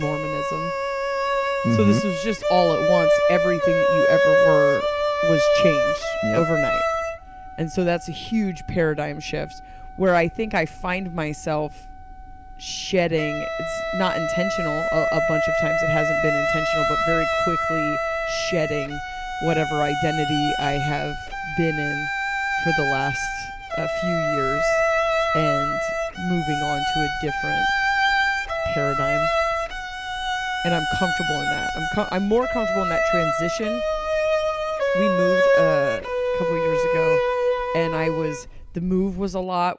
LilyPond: \new Staff \with { instrumentName = "violin" } { \time 4/4 \tempo 4 = 50 cis''2 d''4 cis''4 | d''4 e''4 fis''2~ | fis''2. e''4~ | e''2.~ e''8. fis''16~ |
fis''4.~ fis''16 g''2 e''16~ | e''4.~ e''16 fis''4 g''4 e''16~ | e''8. fis''2~ fis''16 e''4 | dis''4 cis''4 b'2 | }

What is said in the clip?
Mormonism. So this was just all at once. Everything that you ever were was changed Yep. overnight. And so that's a huge paradigm shift where I think I find myself shedding it's not intentional a, a bunch of times it hasn't been intentional but very quickly shedding whatever identity i have been in for the last uh, few years and moving on to a different paradigm and i'm comfortable in that i'm com- i'm more comfortable in that transition we moved uh, a couple years ago and I was the move was a lot.